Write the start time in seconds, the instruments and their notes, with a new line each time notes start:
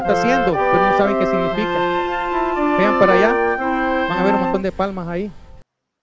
0.00 bassoon F3, clarinet A4, oboe C5, flute F5
0.52 bassoon B3, clarinet G4, oboe D5, flute G5
1.03 bassoon C4, oboe C5, flute E5
1.50 bassoon F3, flute A5
1.57 clarinet F4
2.04 bassoon F4
2.31 bassoon E4
2.55 bassoon D4, oboe D5
2.81 bassoon C4
3.06 bassoon A#3, flute G5
3.56 bassoon C4, clarinet E4, oboe C5
4.08 bassoon F3, clarinet C4, flute A5